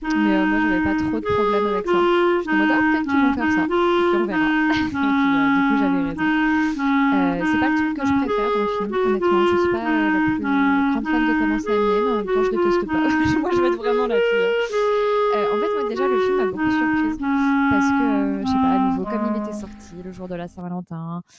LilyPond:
\new Staff \with { instrumentName = "clarinet" } { \time 4/4 \tempo 4 = 98 dis'2 gis'4 f'4 | dis'4 cis'8 dis'8 f'4 dis'4 | cis'2 dis'4 cis'4 | dis'4 cis'8 gis'4 fis'8 f'4 |
dis'4 cis'4 dis'4 gis'4 | fis'8 f'8 dis'4 f'8 gis'8 ais'4 | gis'2 fis'4 dis'4 | cis'2 c'4 gis4 | }